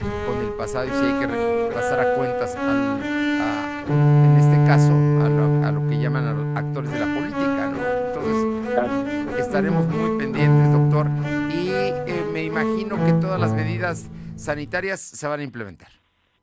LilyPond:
\new Staff \with { instrumentName = "double bass" } { \time 4/4 \tempo 4 = 139 gis2 cis'4 ais4 | b2 cis'4 d'4~ | d'4 d2.~ | d1 |
d'4 cis'4 b4 a4 | b8 cis'8 d'8 b8 g8 e8 a4 | d2 d'4 b4 | gis4 a4 e4 a,4 | }